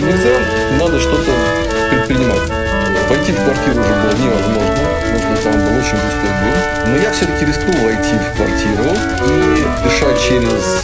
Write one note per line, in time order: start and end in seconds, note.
0.00 0.20 F#3
0.00 0.41 F#4
0.00 0.84 A4
0.00 0.85 C#5
0.20 0.41 G#3
0.41 0.83 A3
0.41 2.91 E4
0.83 1.25 G#3
0.83 1.23 B4
0.83 1.26 B4
1.23 1.67 E3
1.23 1.65 G#4
1.23 1.68 D5
1.66 2.08 A3
1.66 2.07 A4
1.66 2.09 C#5
2.09 2.48 G#3
2.09 2.48 B4
2.09 2.49 B4
2.48 2.69 A3
2.48 3.31 A4
2.48 2.91 C#5
2.69 2.90 G3
2.93 3.33 F#3
2.93 4.57 D4
2.93 3.30 D5
3.30 3.54 G3
3.30 3.75 G4
3.30 3.51 B4
3.55 3.75 A3
3.55 3.74 C#5
3.74 3.96 B3
3.74 4.16 F#4
3.74 4.16 D5
3.97 4.18 A3
4.17 4.58 G3
4.17 4.58 B4
4.17 5.42 E5
4.57 4.79 A3
4.57 4.76 C#4
4.57 9.18 A4
4.76 5.00 B3
4.76 4.97 D4
5.00 5.21 C#4
5.00 5.20 E4
5.20 5.42 A3
5.20 5.41 C#4
5.42 6.24 D4
5.42 8.36 D4
5.42 8.35 F#5
6.24 7.91 D3
7.92 8.33 D4
8.34 8.76 C#4
8.34 8.74 E4
8.34 8.74 A5
8.74 8.95 D4
8.74 8.96 D4
8.74 9.57 F#5
8.96 9.17 C#4
8.96 9.17 E4
9.17 9.38 B3
9.17 9.58 F#4
9.17 9.80 D5
9.39 9.59 A3
9.58 9.80 G#3
9.58 9.78 B3
9.58 9.99 E5
9.80 10.01 A#3
9.80 10.00 C#4
9.80 10.20 C#5
9.99 10.42 B3
9.99 10.21 D4
9.99 10.41 D5
10.20 10.42 F#4
10.20 10.60 B4
10.41 10.63 E3
10.41 10.61 G4
10.41 10.81 C#5
10.60 10.81 F#3
10.60 10.81 F#4
10.60 10.81 A#4